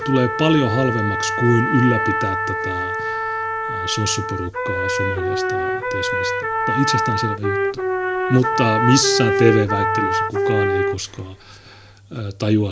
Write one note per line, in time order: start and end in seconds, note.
0.00 4.52 A4
4.54 5.17 B4
5.17 5.81 F#4
5.81 6.42 B4
6.42 7.39 A4
7.42 7.74 G4
7.77 8.42 F#4
8.43 9.02 A4
9.02 9.67 G4
9.68 10.33 A4
10.34 10.99 G4